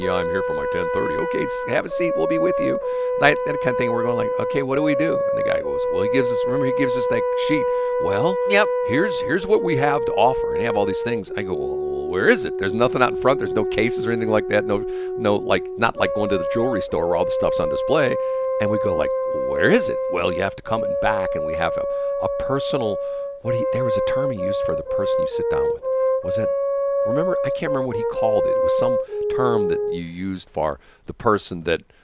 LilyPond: \new Staff \with { instrumentName = "horn" } { \time 4/4 \tempo 4 = 64 b'2 cis''4 b'4~ | b'4 cis''4 b'2~ | b'2 ais'2 | fis'1~ |
fis'4 cis''4 c''2~ | c''2 cis''2~ | cis''4 c''4 cis''8 c''8 ais'8 c''8 | cis''4. c''16 ais'16 c''4 gis'4 | }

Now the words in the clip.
Yeah, I'm here for my 10:30. Okay, have a seat. We'll be with you. That, that kind of thing. We're going like, okay, what do we do? And the guy goes, well, he gives us. Remember, he gives us that sheet. Well, Yep. here's here's what we have to offer, and they have all these things. I go, well, where is it? There's nothing out in front. There's no cases or anything like that. No, no, like not like going to the jewelry store where all the stuff's on display. And we go like, where is it? Well, you have to come in back, and we have a, a personal. What he, there was a term he used for the person you sit down with. Was that? Remember, I can't remember what he called it. It was some term that you used for the person that